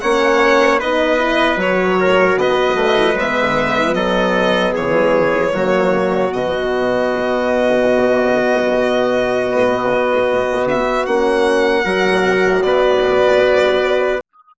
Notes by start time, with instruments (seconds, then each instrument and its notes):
0.00 bassoon A#3, horn C#4, trumpet C#5, violin F#5
0.79 bassoon B3, horn D#4, trumpet B4, violin D#5
1.18 horn E4
1.56 bassoon F#3, horn F#4, violin C#5
2.00 trumpet A#4
2.37 bassoon B3, trumpet B4, violin D#5
2.75 bassoon A3
3.15 bassoon G#3, horn B3, violin E5
3.94 bassoon F#3, trumpet A4, violin D#5
4.73 bassoon E3, trumpet G#4, violin C#5
5.53 bassoon F#3, horn A#3, trumpet F#4
6.30 bassoon B2, horn B3, violin D#5
9.50 bassoon B3
10.68 violin E5
11.06 bassoon A#3, horn C#4, violin F#5
11.84 bassoon F#3, horn F#4, trumpet A#4
12.62 bassoon B3, trumpet B4, violin D5